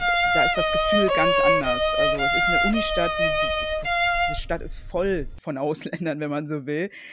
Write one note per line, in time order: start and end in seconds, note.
0.00 0.55 F5
0.55 1.08 D#5
1.08 1.62 C#5
1.63 2.17 D#5
2.18 2.72 F5
2.73 3.82 D#5
3.84 4.39 F5